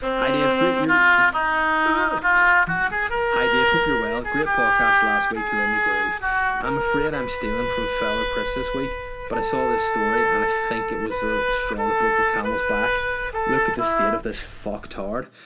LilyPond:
\new Staff \with { instrumentName = "oboe" } { \time 4/4 \tempo 4 = 135 c'2 f'4 dis'4~ | dis'4 f'4 fis'8 gis'8 ais'4~ | ais'4. gis'8 g'2 | gis'2 fis'4 ais'4 |
b'1~ | b'4 a'2.~ | a'4 b'4. a'4. | b'2 a'4 e'4 | }